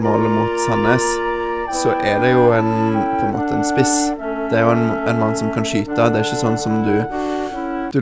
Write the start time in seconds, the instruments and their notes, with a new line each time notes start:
0.00 bassoon A#3, clarinet F4, oboe D5, flute A#5
1.66 bassoon B3, clarinet E4, flute G5
2.10 clarinet D4
2.48 bassoon C#4, clarinet E4, oboe A4, flute A5
2.93 flute G5
3.31 bassoon D4, clarinet D4, flute F#5
4.16 bassoon A3, clarinet C#4, flute E5
5.84 bassoon D3, clarinet D4, flute F#5
6.65 clarinet E4
7.08 bassoon D4, clarinet F#4
7.50 bassoon C#4, clarinet E4